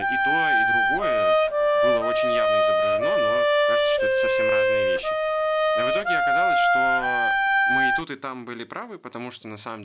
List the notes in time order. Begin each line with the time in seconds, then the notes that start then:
0.00 G5
0.99 D#5
1.50 D5
2.00 D#5
3.00 D5
3.98 C5
5.02 D#5
6.04 F5
7.00 G5